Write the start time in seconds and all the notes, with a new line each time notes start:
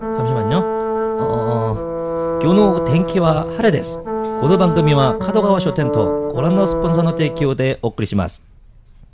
0.00 A3
1.72 E3
4.04 A3
5.18 F#3
5.76 D3
6.33 E3